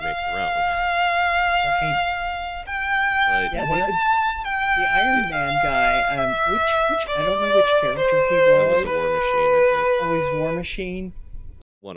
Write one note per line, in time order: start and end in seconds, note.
0.00 2.65 F5
2.66 3.54 G5
3.57 4.44 A5
4.44 5.32 G5
5.32 6.16 F5
6.16 7.05 E5
7.07 7.95 D5
7.96 8.84 C5
8.85 10.62 B4